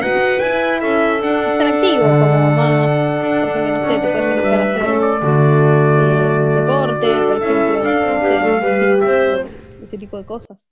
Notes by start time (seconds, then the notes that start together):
0.00 D#4 F#4 B4 F#5
0.39 E4 G#5
0.80 C#4 A4 E5
1.19 D4 F#5
2.01 D3
3.20 D4
3.83 C#4
4.01 B3 B4
4.18 A3
4.40 G3 E5
4.80 A3 C#4 A4
5.00 D5
5.22 D3 A3 F#4
7.00 D4 F#4 A4
7.40 C#4 E4 E5
7.79 D4 F5
8.01 C4
8.20 B3 G4
8.42 A3 A4
8.61 G3 G4 B4
9.00 C4 C5 E5